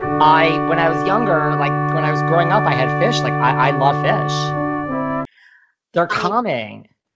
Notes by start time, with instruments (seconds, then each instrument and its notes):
0.00 tuba D3, trombone F#4, horn A4, trumpet D5
4.53 tuba D4
4.87 tuba C4, trombone E4